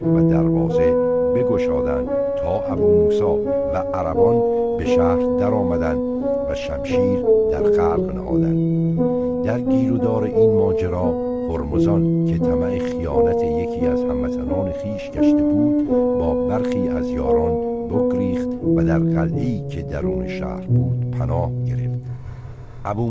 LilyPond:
\new Staff \with { instrumentName = "tuba" } { \time 4/4 \tempo 4 = 87 e4 b2 cis'4 | gis4 cis'4 ais4 b4~ | b4 cis'4 b8 a8 gis8 fis8 | e4 b4 c'8 b8 a4 |
b4 e4 b4 ais4 | b4 cis'4 d'4 b4~ | b4 ais4 b4 e4 | cis4 fis4 b,2 | }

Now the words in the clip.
و دروازه بگشادند تا ابو موسا و عربان به شهر درآمدند و شمشیر در خرق نهادند. در گیرودار این ماجرا هرمزان که طمع خیانت یکی از هموطنان خیش گشته بود با برخی از یاران بگریخت و در قلعه‌ای که درون شهر بود پناه گرفت. ابو